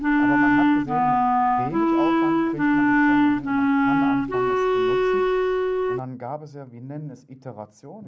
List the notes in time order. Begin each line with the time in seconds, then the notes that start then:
0.00 D4
0.86 B3
1.70 E4
2.55 D4
3.41 C#4
4.28 F#4